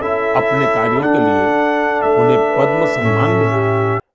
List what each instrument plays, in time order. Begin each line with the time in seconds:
0.00 tuba C#4, trombone E4, horn A4, trumpet E5
1.00 trombone D4, tuba D4, trumpet F#5
2.01 tuba A3, trumpet E5
2.49 horn B4
3.00 tuba A2, trombone C#4, horn A4
3.51 horn G4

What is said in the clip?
अपने कार्यों के लिए उन्हें पद्म सम्मान मिला है।